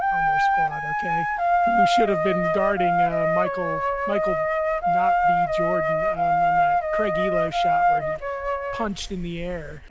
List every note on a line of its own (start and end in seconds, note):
0.00 0.68 G5
0.69 1.37 G#5
1.37 2.05 F5
2.05 2.73 D#5
2.75 3.09 F5
3.10 3.44 D#5
3.44 4.12 C#5
4.12 4.80 D#5
4.81 5.46 F5
5.46 6.15 D#5
6.15 6.81 F5
6.81 7.49 D#5
7.51 8.00 F5
8.00 8.17 D#5
8.20 8.88 C#5